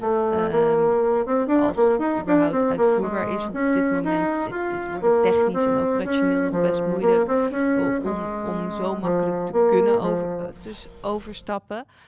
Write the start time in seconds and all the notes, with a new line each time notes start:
0.00 A3
0.51 A#3
1.25 C4
1.46 D4
1.76 A#3
1.98 D#4
2.26 D4
2.51 C4
2.76 A#3
3.01 G#3
3.53 C#4
4.03 D#4
4.50 F4
5.01 A#3
5.53 C4
6.03 C#4
6.51 F3
7.01 A#3
7.26 C4
7.50 C#4
8.04 G#3
9.02 F3
9.52 A#3
10.00 F3